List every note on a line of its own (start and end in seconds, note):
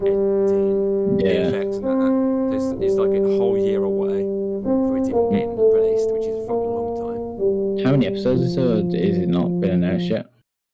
0.00 1.82 G3
1.82 2.74 C4
2.78 4.63 G3
4.64 5.10 C4
5.12 5.56 A#3
5.56 6.47 A3
6.47 7.38 A#3
7.38 8.30 G3
8.33 10.13 F3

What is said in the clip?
editing, yeah, VFX and that, that. So it's it's like a whole year away before it's even getting released, which is a fucking long time. how many episodes is there? Or is it not been announced yet?